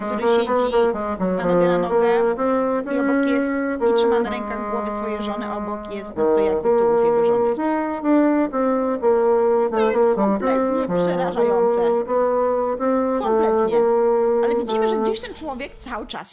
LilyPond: \new Staff \with { instrumentName = "bassoon" } { \time 4/4 \tempo 4 = 127 gis8 ais8 b8 ais8 gis8 fis8 f4 | ais4 c'4 cis'2 | ais4 gis2.~ | gis4 dis4 ais2 |
dis'4 d'4 c'4 ais4~ | ais8 a8 ais8 g8 c'4 f4 | ais4. b4. c'4 | a4 ais2 a4 | }